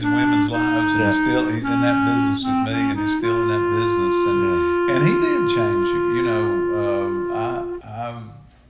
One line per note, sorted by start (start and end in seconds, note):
0.00 0.50 D4
0.50 1.58 D#4
1.60 2.40 C#4
2.40 2.67 C4
2.68 2.93 C#4
2.93 3.20 D#4
3.20 7.79 F4